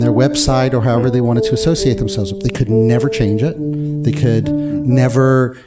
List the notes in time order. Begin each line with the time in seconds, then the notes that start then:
0.00 D4
0.47 C#4
0.92 B3
1.33 A3
1.77 G3
2.68 A3
3.55 D3
4.43 D4
4.89 C#4